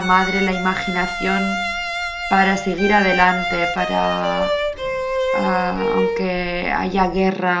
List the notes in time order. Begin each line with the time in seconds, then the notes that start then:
0.00 F#5
0.51 F5
2.77 G5
3.27 F5
3.77 D#5
4.23 D5
4.77 C5
5.75 A#4